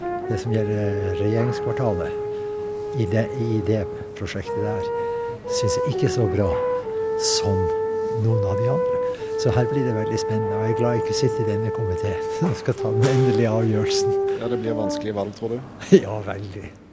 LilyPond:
\new Staff \with { instrumentName = "horn" } { \time 4/4 \tempo 4 = 127 f'8 fis'8 gis'2.~ | gis'1~ | gis'4. ais'2 b'8~ | b'8 fis'4 b'4 a'4.~ |
a'4. b'2 a'8~ | a'1~ | a'2. g'4~ | g'8 fis'8 g'4. fis'8 d'4 | }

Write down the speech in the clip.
det som gjelder regjeringskvartalet, i det, i det prosjektet der, syns jeg ikke så bra som noen av de andre. Så her blir det veldig spennende. Og jeg er glad jeg ikke sitter i denne komiteen og skal ta den endelige avgjørelsen. Ja, Det blir vanskelig valg, tror du? Ja, veldig.